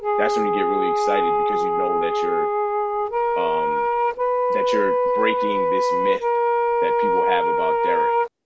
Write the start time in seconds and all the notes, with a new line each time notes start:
0.00 G#4
3.09 A#4
4.16 B4
6.19 A#4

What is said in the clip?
that's when you get really excited because you know that you're um that you're breaking this myth that people have about Derek